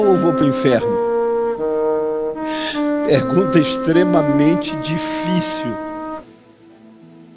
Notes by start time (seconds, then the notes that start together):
0.00 C4
0.78 A#3
1.57 D#3
2.34 D#4
2.72 D4
3.13 C4
3.90 D4
4.65 D#4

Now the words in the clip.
ou vou para o inferno? Pergunta extremamente difícil.